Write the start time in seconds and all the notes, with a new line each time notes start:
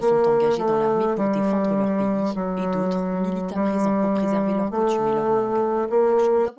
0.00 A#3
0.58 A3
1.17 G3
2.35 F#3
3.55 G3
4.71 A3
5.89 A#3